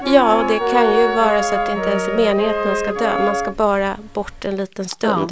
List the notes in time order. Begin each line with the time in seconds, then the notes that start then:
0.00 C#4 F4 C#5 G#5
0.27 C4
0.58 A#3 F#4 F#5
1.17 G#3 G#4 F5
1.73 F#3 A#4 D#5
2.36 G#3 G#4 C5
2.94 C#3 C#5 F5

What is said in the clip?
Ja, och det kan ju vara så att det inte ens är meningen att man ska dö. Man ska bara bort en liten stund.